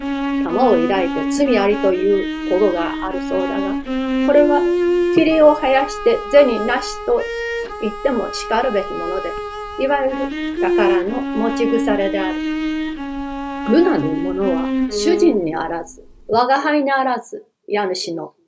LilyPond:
\new Staff \with { instrumentName = "viola" } { \time 4/4 \tempo 4 = 125 cis'4 b4 cis'4 b8 cis'8 | dis'2~ dis'8 cis'4. | c'4 f'2 gis'4~ | gis'2. ais'4 |
gis'1~ | gis'4 cis'8 dis'8 f'4 cis'4~ | cis'4 dis'2 cis'4~ | cis'2 c'4 gis4 | }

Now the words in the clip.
玉を抱いて罪ありという古語があるそうだが、これは霧を生やして銭なしと言ってもしかるべきもので、いわゆる宝の持ち腐れである。愚なる者は主人にあらず、我が輩にあらず、家主の